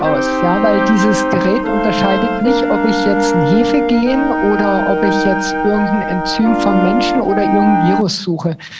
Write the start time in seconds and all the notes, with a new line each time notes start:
0.00 C4 D#4 G4 C5
1.62 A3 C5 F5
2.41 A#3 D4 A#4
4.03 D#4 G5
4.85 D#3
5.64 D#4
6.41 D4 F4 F5
7.22 D#4 G5
7.62 D4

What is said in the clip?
aus, ja, weil dieses Gerät unterscheidet nicht, ob ich jetzt ein Hefegen oder ob ich jetzt irgendein Enzym vom Menschen oder irgendein Virus suche.